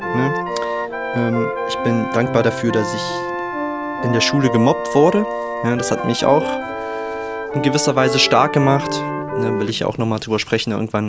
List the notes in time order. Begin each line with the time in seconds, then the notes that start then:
0.00 F3 F4 A4 A5
0.45 A#3 D5 A#5
0.88 E4 C5 G5
1.32 A3 F4 F5
1.55 A#3 G5
1.77 C4
2.23 C3 E4
2.64 F3 F4 A5
3.08 F4
3.52 D4 D5
3.97 C4 D#5
4.41 A#3 D5 A#5
5.74 B3 G4 G5
5.97 F4
6.18 C4 D#4 C5
6.41 D4
6.59 C#4 E4 A4
7.51 D4 F#5
7.93 C#4 E5
7.99 A3
8.18 G3
8.36 F#3 D4 D5
8.61 E3
8.81 D3 G4 C5
9.06 F#4
9.28 G3 G4 B4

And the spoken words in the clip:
Ne? Ähm, ich bin dankbar dafür, dass ich in der Schule gemobbt wurde. Ja, das hat mich auch in gewisser Weise stark gemacht. Ne, will ich auch nochmal drüber sprechen irgendwann.